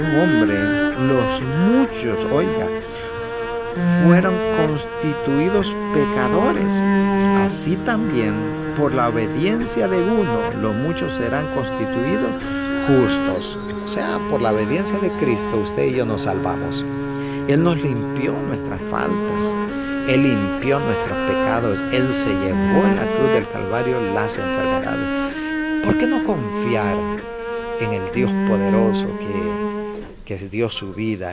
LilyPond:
\new Staff \with { instrumentName = "cello" } { \time 4/4 \tempo 4 = 64 dis'8 d'8 c'8 ais8 a4 ais4 | f8 a8 ais4 gis4 g4 | dis2~ dis16 ais4 c'8.~ | c'4~ c'16 cis'4 gis4.~ gis16~ |
gis4 cis2. | gis4 cis'4 ais8 c'8 cis'4 | g8 a8 ais4 c'8 cis'8 dis'4 | gis4 ais4 g4 gis4 | }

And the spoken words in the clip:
un hombre, los muchos, oiga, fueron constituidos pecadores, así también por la obediencia de uno, los muchos serán constituidos justos. O sea, por la obediencia de Cristo, usted y yo nos salvamos. Él nos limpió nuestras faltas. Él limpió nuestros pecados. Él se llevó en la cruz del Calvario las enfermedades. ¿Por qué no confiar en el Dios poderoso que, que dio su vida,